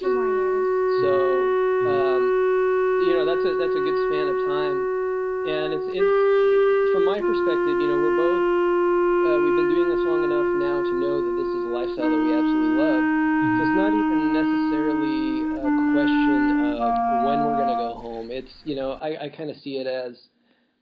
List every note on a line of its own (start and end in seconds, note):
0.00 5.97 F#4
5.97 7.17 G4
7.18 11.98 F4
11.98 15.58 D#4
15.59 16.76 D4
16.76 17.96 A#3